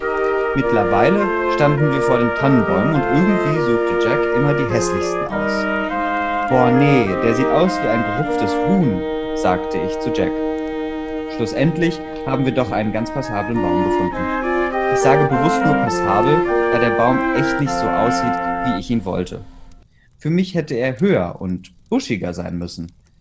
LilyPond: <<
  \new Staff \with { instrumentName = "flute" } { \time 4/4 \tempo 4 = 102 dis''4 d''4 c''4 d''4 | dis''4 f''8 dis''8 d''2 | c''8 d''8 dis''4 f''2 | dis''4 f''2 g''4~ |
g''1~ | g''2~ g''8 gis''8 ais''4 | gis''4 g''4 f''4 a''4 | g''2 f''2 | }
  \new Staff \with { instrumentName = "trumpet" } { \time 4/4 ais'2 c''4 ais'4~ | ais'4 c''4 ais'2 | gis'4 ais'4 c''4 ais'8 gis'8 | g'4 c''4 ais'2~ |
ais'1~ | ais'1 | c''8 d''8 dis''8 d''8 c''8 ais'8 a'4 | d''4 c''8 ais'8 a'2 | }
  \new Staff \with { instrumentName = "viola" } { \time 4/4 g'4 f'2. | g'4 f'2.~ | f'4 dis'2 d'4 | dis'2 d'4 dis'4~ |
dis'1~ | dis'2. f'4 | dis'8 f'8 g'4 c'4 f'4~ | f'4 e'4 c'2 | }
  \new Staff \with { instrumentName = "bassoon" } { \time 4/4 dis4 ais4 a4 ais4 | a8 g8 a4 ais2 | f4 g4 gis4 ais4 | c'8 ais8 gis4 ais4 dis4~ |
dis1~ | dis2 dis'4 d'4 | c'4. ais8 a8 g8 f4 | ais4 c'4 f2 | }
>>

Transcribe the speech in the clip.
Mittlerweile standen wir vor den Tannenbäumen und irgendwie suchte Jack immer die hässlichsten aus. Boah, nee, der sieht aus wie ein gerupftes Huhn, sagte ich zu Jack. Schlussendlich haben wir doch einen ganz passablen Baum gefunden. Ich sage bewusst nur passabel, da der Baum echt nicht so aussieht, wie ich ihn wollte. Für mich hätte er höher und buschiger sein müssen.